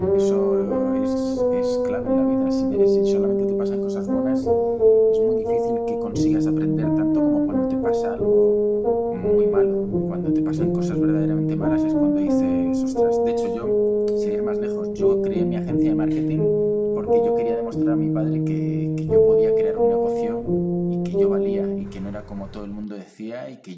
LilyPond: \new Staff \with { instrumentName = "tuba" } { \time 4/4 \tempo 4 = 88 g4 c'4 b4 c'4 | g2 c'8 ais8 a4 | ais4 dis4 dis'8 d'8 c'8 ais8 | gis4 ais8 gis8 g8 f8 dis8 f8 |
dis4 dis'8 d'8 c'4 ais4 | gis2 g8 f8 dis4 | gis4 ais4 dis2 | a4 ais4 f4 g4 | }